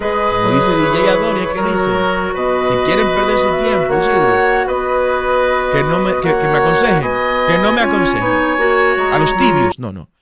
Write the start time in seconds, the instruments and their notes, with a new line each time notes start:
0.00 bassoon G#3, clarinet G#4, oboe B4, flute D#5
0.43 bassoon F#3
0.76 bassoon E3, flute C#5
1.55 bassoon F#3, clarinet F#4, oboe A#4
2.33 bassoon B2, oboe B4, flute D#5
3.12 bassoon B3
3.51 flute E5
3.87 bassoon A#3, oboe C#5, flute F#5
4.67 bassoon B3, oboe B4, flute D#5
6.23 bassoon A#3, oboe C#5, flute F#5
7.01 bassoon B3, oboe D#5, flute G#5
7.79 bassoon C#4, clarinet F4, oboe C#5
8.19 bassoon B3, clarinet D#4
8.57 bassoon A#3, clarinet F#4
8.96 bassoon G#3, flute A#5
9.34 bassoon F#3, clarinet F4